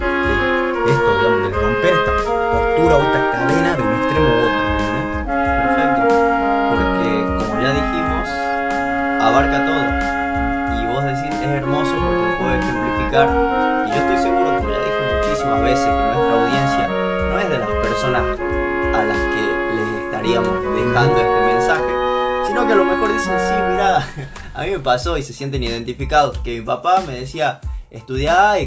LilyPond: <<
  \new Staff \with { instrumentName = "flute" } { \time 4/4 \tempo 4 = 80 cis''2 dis''4 f''4 | g''4 gis''2 f''4~ | f''4 dis''2 f''4~ | f''2.~ f''8 gis''8~ |
gis''4. fis''4 f''4 dis''8~ | dis''8 f''4 fis''8 f''8 dis''4.~ | dis''8 cis''2.~ cis''8 | fis''4 gis''2 fis''4 | }
  \new Staff \with { instrumentName = "oboe" } { \time 4/4 gis'4 ais'4 c''4 ais'4~ | ais'4 c''2 gis'4 | ais'2 gis'2~ | gis'2.~ gis'8 cis''8~ |
cis''4 c''8 ais'4 gis'8 ais'8 c''8~ | c''8 cis''2. c''8~ | c''8 gis'2~ gis'8 ais'8 b'8 | cis''4 dis''4 cis''2 | }
  \new Staff \with { instrumentName = "clarinet" } { \time 4/4 f'4. fis'8 gis'2 | g'8 f'8 dis'2 cis'4~ | cis'2 c'4 cis'4~ | cis'2. dis'8 f'8~ |
f'8 dis'4 cis'8 dis'8 f'8 fis'8 gis'8~ | gis'4. cis'4 ais'4 gis'8 | fis'8 f'2~ f'8 fis'4~ | fis'2 f'4 ais'4 | }
  \new Staff \with { instrumentName = "bassoon" } { \time 4/4 cis'8 c'8 ais4 gis4 ais4 | dis'8 cis'8 c'8 ais8 gis4 cis'8 c'8 | ais8 gis8 fis4 gis4 cis4~ | cis2.~ cis8 cis'8 |
f8 fis8 gis8 ais8 c'8 cis'4 gis8~ | gis8 cis'4 ais8 gis8 fis4 gis8~ | gis8 cis2~ cis8 fis8 gis8 | ais4 b4 cis'4 fis4 | }
>>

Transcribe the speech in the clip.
de, de, esto, digamos, de romper esta postura o esta cadena de un extremo u otro, ¿me entendés? Perfecto. Porque como ya dijimos, abarca todo. Y vos decís, es hermoso porque lo puedo ejemplificar. Y yo estoy seguro, como ya dije muchísimas veces, que nuestra audiencia no es de las personas a las que les estaríamos dejando este mensaje, sino que a lo mejor dicen, sí, mira, a mí me pasó y se sienten identificados, que mi papá me decía, estudia y